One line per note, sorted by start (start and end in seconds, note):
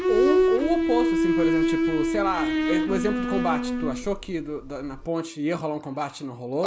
0.00 0.58 F#4
0.60 2.33 E4
2.33 2.87 D#4
2.87 4.02 B3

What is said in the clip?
Ou, ou o oposto, assim, por exemplo, tipo, sei lá, o exemplo do combate. Tu achou que do, do, na ponte ia rolar um combate e não rolou?